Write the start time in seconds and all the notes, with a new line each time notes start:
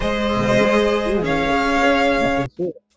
0.00 G#3 G#4 C5 D#5
1.22 C#4 C#5 F5